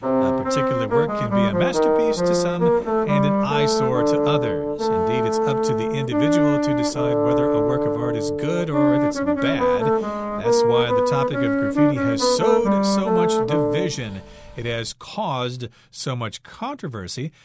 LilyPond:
\new Staff \with { instrumentName = "bassoon" } { \time 4/4 \tempo 4 = 138 c4 c'4 ais8 gis8 g8 f8 | dis4 f4 ais8 a8 g4 | a4 d2 a4~ | a2 d'2 |
d1 | d'4 cis'16 d'16 cis'8 b8 a8 gis4 | ais4 b4 cis'4 d'8 cis'8 | b8 a8 g4 a4 d4 | }